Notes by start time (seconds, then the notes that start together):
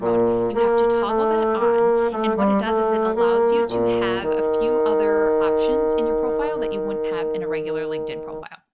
0.00 A#2
0.54 A#3
1.07 A3
1.58 A#3
2.12 A3
2.36 G3
2.64 A3
3.15 A#3
3.68 A#2
4.22 D#3